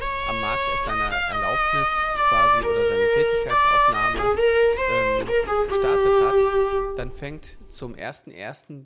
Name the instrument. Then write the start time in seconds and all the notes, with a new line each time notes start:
viola
0.00 C#5
0.88 D#5
1.11 F5
1.32 D#5
2.17 D5
2.63 A#4
3.49 D5
3.93 D#5
4.18 G#4
4.37 A#4
4.77 C5
5.28 A#4
5.46 G#4
5.69 G4